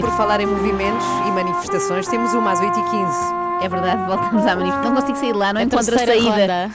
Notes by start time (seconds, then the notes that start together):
0.00 F4
0.41 G4
0.82 F4
1.67 G4
2.06 F4
3.70 F#4
4.14 F4
4.33 D#4
4.57 C#4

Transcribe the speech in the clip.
por falar em movimentos e manifestações, temos uma às 8h15. É verdade, voltamos à manifestação. Não consigo sair de lá, não A encontro a saída. ronda.